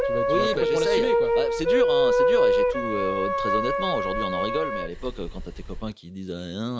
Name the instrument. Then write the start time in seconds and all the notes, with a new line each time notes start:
flute
0.00 C#5
0.56 A#4
1.64 B4
2.72 C#5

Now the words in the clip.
Tu vas tu oui, vas bah, l'assumer quoi. Ah, c'est dur, hein, c'est dur. Et j'ai tout euh, très honnêtement. Aujourd'hui, on en rigole, mais à l'époque, quand t'as tes copains qui disent rien.